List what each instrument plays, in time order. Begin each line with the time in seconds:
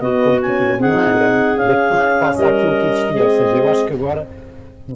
0.00 tuba B3, horn B3, clarinet F#4 D#5
0.41 horn C#4, clarinet G#5
0.78 tuba C4, horn D#4, clarinet G#4 F#5
1.56 tuba C#4, horn C#4, clarinet F5
2.35 tuba G3, clarinet A#4 D#5
3.12 tuba G#3, horn C4, clarinet G#4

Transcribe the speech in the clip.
competitiva muito claro, grande da, claro, face claro. àquilo que existia. Ou seja, eu acho que agora, não